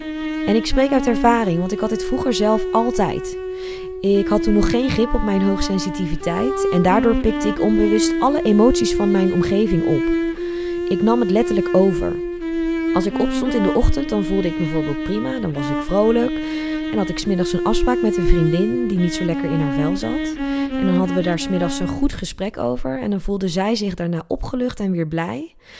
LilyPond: \new Staff \with { instrumentName = "viola" } { \time 4/4 \tempo 4 = 87 dis'4 cis'4 fis'2~ | fis'2 e'4 d'4~ | d'4 g'4 c'8 d'8 e'4 | f'2 e'4 f'4~ |
f'2 e'4 c'8 d'8 | dis'2~ dis'8 d'8 dis'4~ | dis'4 f'2~ f'8 dis'8 | cis'4 dis'8 cis'8 c'8 cis'16 dis'16 cis'4 | }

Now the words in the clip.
En ik spreek uit ervaring, want ik had dit vroeger zelf altijd. Ik had toen nog geen grip op mijn hoogsensitiviteit en daardoor pikte ik onbewust alle emoties van mijn omgeving op. Ik nam het letterlijk over. Als ik opstond in de ochtend, dan voelde ik me bijvoorbeeld prima, dan was ik vrolijk. En had ik smiddags een afspraak met een vriendin die niet zo lekker in haar vel zat. En dan hadden we daar smiddags een goed gesprek over. En dan voelde zij zich daarna opgelucht en weer blij.